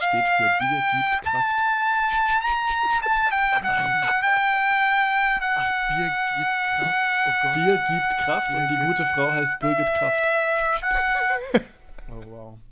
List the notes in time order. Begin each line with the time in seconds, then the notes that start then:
0.00 F5
0.60 G5
1.24 A5
2.41 A#5
3.02 A5
3.31 G5
3.63 F#5
4.22 G5
5.40 F#5
9.61 E5
10.81 F#5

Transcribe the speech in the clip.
steht für Bier gibt Kraft. Nein. Ach, Bier gibt Kraft. Oh Gott. Bier gibt Kraft Bier und die gute Frau heißt Birgit Kraft. Oh wow.